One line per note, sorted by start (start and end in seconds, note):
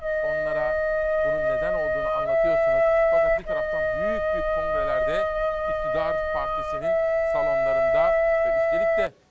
0.00 2.25 D#5
2.25 3.39 E5
3.45 6.80 D#5
6.80 9.07 E5